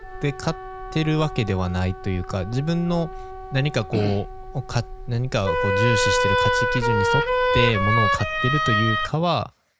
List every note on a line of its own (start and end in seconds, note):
0.00 5.45 F#4
5.45 6.81 B4
6.81 7.25 A#4
7.25 7.71 B4
7.73 8.18 C#5
8.18 9.09 D#5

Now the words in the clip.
で買ってるわけではないというか、自分の何かこう、か何かこう重視してる価値基準に沿って物を買ってるというかは、